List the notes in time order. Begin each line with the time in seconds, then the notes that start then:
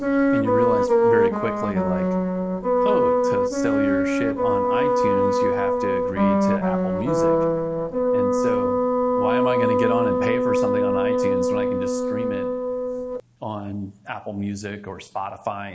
0.00 C#4
0.44 B3
0.87 A#3
1.30 G#3
1.73 F#3
2.61 B3
3.49 C#4
4.35 B3
6.14 G3
6.60 F#3
7.03 E3
7.90 B3